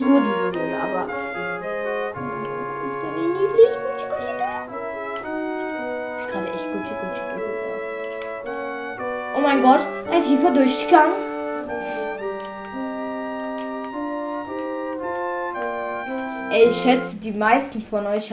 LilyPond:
<<
  \new Staff \with { instrumentName = "trumpet" } { \time 4/4 \tempo 4 = 112 cis''4 dis''4 f''4 dis''4 | cis''2.~ cis''8. dis''16~ | dis''8. e''4 fis''2 gis''16~ | gis''4.~ gis''16 e''2 fis''16~ |
fis''8. d''4. e''8 fis''4~ fis''16~ | fis''4.~ fis''16 g''4 ais''4~ ais''16~ | ais''1 | a''4 g''2 f''4 | }
  \new Staff \with { instrumentName = "horn" } { \time 4/4 ais'4 gis'4. cis''8 c''4 | gis'2~ gis'8. cis''4~ cis''16~ | cis''16 b'8 ais'8 gis'8 fis'4 b'4~ b'16~ | b'8. cis''2.~ cis''16~ |
cis''8. b'4. cis''8 d''4~ d''16~ | d''2.~ d''8. dis''16~ | dis''2 d''4 c''4~ | c''4 d''4 c''8 ais'8 a'4 | }
  \new Staff \with { instrumentName = "trombone" } { \time 4/4 f'4 dis'4 cis'8 gis'4 fis'8 | f'2~ f'8. fis'4~ fis'16~ | fis'8. e'4 dis'2 e'16~ | e'2.~ e'8. cis'16~ |
cis'8. fis'4 g'4 a'4~ a'16~ | a'4.~ a'16 d'4 g'4~ g'16~ | g'2 f'4 g'4 | f'2 e'4 c'4 | }
  \new Staff \with { instrumentName = "tuba" } { \time 4/4 ais4 c'4 cis'8 f8 gis4 | cis2~ cis8. ais4 b16~ | b8. cis'4 dis'4 b4 e'16~ | e'16 dis'8 cis'8 b8 a2 ais16~ |
ais8. b4 g4 d'4~ d'16~ | d'4.~ d'16 ais8 a8 g4 c'16~ | c'2 d'4 dis'4 | f'4 ais4 c'4 f4 | }
>>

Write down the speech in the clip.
nur diese Höhle, aber Oh, ist der nicht niedlich? Gucci, Gucci, du. Ich gerade echt Gucci, Gucci, du gesagt. Oh mein Gott, ein tiefer Durchgang. Ey, ich schätze, die meisten von euch